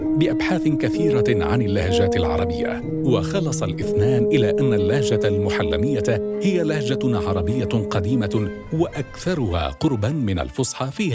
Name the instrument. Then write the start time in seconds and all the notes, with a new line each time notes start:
tuba
0.00 D#4
0.94 G#3
1.87 A#3
2.83 D#3
3.81 G#3